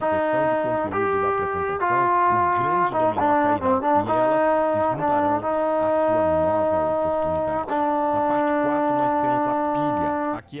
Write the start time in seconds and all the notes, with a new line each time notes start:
0.01 D#4
0.92 G4
1.79 F4
2.92 D#4
3.19 D4
3.60 C4
3.81 D4
4.07 D#4
4.97 D4
5.41 D#4
7.69 D4